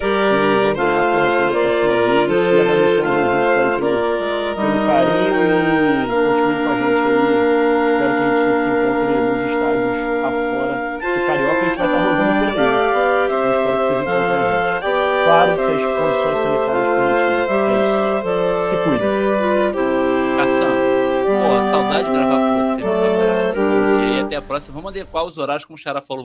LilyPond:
<<
  \new Staff \with { instrumentName = "clarinet" } { \time 4/4 \tempo 4 = 79 d''4 f''4 d''4 c''4 | f''4 d''4 dis''4 g''4 | f''1~ | f''2~ f''8 a''4 g''8~ |
g''8 f''4 e''4 f''4 g''8~ | g''8 e''4. f''4 e''4 | d''2 c''2 | d''4 e''4 d''8 c''8 ais'4 | }
  \new Staff \with { instrumentName = "violin" } { \time 4/4 ais'4 c''4. ais'8 a'4 | c''4 ais'2.~ | ais'1~ | ais'2~ ais'8 c''4 d''8~ |
d''4. c''2 d''8~ | d''8 c''2.~ c''8~ | c''4 b'4 g'2~ | g'2 a'4 g'4 | }
  \new Staff \with { instrumentName = "clarinet" } { \time 4/4 g'4 f'2.~ | f'2 dis'2 | d'1~ | d'2~ d'8 f'8 e'8 d'8~ |
d'8 g'2 a'4 g'8~ | g'2 f'4 g'4 | a'4 g'8 f'8 e'2 | b4 c'4 a4 d'4 | }
  \new Staff \with { instrumentName = "bassoon" } { \time 4/4 g4 a4 ais4 f4 | a4 ais8 gis8 g8 f8 dis4 | ais1~ | ais2~ ais8 f'4 b8 |
g8 a8 b8 c'4 f4 b8~ | b8 c'8 b8 a4. g4 | f4 g4 c2 | g4 c'4 fis4 g4 | }
>>